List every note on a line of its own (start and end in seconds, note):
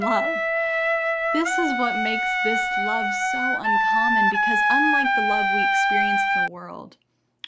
0.00 1.45 E5
1.45 3.61 F#5
3.62 4.33 A5
4.33 5.04 G#5
5.04 6.48 G5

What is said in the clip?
love. This is what makes this love so uncommon because, unlike the love we experience in the world,